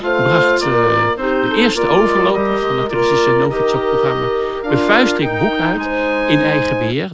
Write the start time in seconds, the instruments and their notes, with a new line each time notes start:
0.00 bassoon A3, clarinet F4, horn C5, oboe F5
0.60 bassoon A#3, horn A#4, oboe D5
1.16 bassoon C4, clarinet D#4, horn G4, oboe C5
1.49 horn A4
1.74 bassoon A#3, clarinet F4, horn A#4, oboe D5
2.04 bassoon G#3
2.30 bassoon G3, clarinet G4, oboe D#5
2.61 bassoon G#3
2.89 bassoon A#3, clarinet F4, oboe D5
3.48 bassoon D#3, clarinet G4, oboe D#5
4.62 bassoon D4, clarinet F4, oboe F5
5.21 bassoon D#4, clarinet D#4, oboe G5
5.75 bassoon G#3, oboe G#5
5.81 horn C5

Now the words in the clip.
bracht eh, de eerste overloper van het Russische Novichok-programma een vuistdik boek uit in eigen beheer